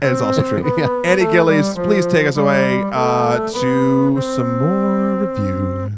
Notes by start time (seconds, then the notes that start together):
0.02 C4
0.61 B3
1.18 A3
1.46 G3
1.74 F3
2.34 G3
2.94 A3
3.52 B3
4.15 C4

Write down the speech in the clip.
It's also true. Yeah. Annie Gillies, please take us away uh, to some more reviews.